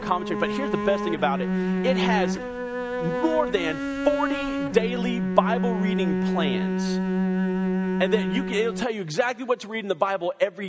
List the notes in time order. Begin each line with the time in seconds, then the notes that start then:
0.00 G#3
1.18 F#3
2.37 B3
3.53 C#4
4.71 F#3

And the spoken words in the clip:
commentary. But here's the best thing about it it has more than 40 daily Bible reading plans and that you can, it'll tell you exactly what to read in the Bible every